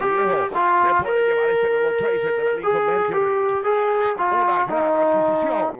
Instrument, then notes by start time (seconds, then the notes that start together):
trombone
0.00 G4
0.54 F4
1.05 A#4
2.63 G#4
3.13 G4
3.64 G#4
4.18 F4
4.68 D#4